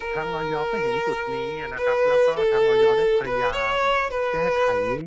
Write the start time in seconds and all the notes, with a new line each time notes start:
0.00 A#4
1.77 B4
2.36 A4
3.25 B4
3.52 C#5
4.10 B4